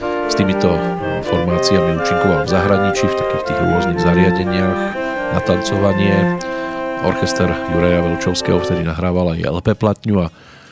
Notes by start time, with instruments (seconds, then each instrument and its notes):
0.00 cello A#3, horn D4, saxophone F4, clarinet A#4
0.23 cello A3
0.47 cello G3, saxophone G4
0.75 cello F3
0.97 cello D#3, horn D#4, clarinet C5
1.22 cello D3, horn F4, saxophone B4, clarinet D5
1.47 cello C3, horn G4, saxophone C5, clarinet D#5
1.72 cello C4
1.93 horn G#4, saxophone D5, clarinet F5
2.34 saxophone C5
2.44 cello B3, horn G4, saxophone D5, clarinet G5
2.71 clarinet F5
2.94 cello C4, saxophone C5, clarinet D#5
3.22 cello A#3
3.44 cello A3, horn F4, clarinet F5
3.70 cello G3, saxophone A#4
3.91 cello F3, saxophone A4, clarinet A5
4.43 cello A#3, saxophone D5, clarinet G5
4.67 cello G3
4.92 cello C4, horn E4, saxophone C5
5.15 cello A#3, horn D4
5.41 cello A3, horn E4
5.65 cello G3
5.87 cello F3, horn F4, clarinet A5
6.38 cello C4, horn E4, clarinet G5
8.35 horn F#4, saxophone A4, clarinet D5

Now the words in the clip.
s týmito formáciami účinkoval v zahraničí, v takých tých rôznych zariadeniach na tancovanie. Orchester Juraja Velčovského vtedy nahrával aj LP platňu a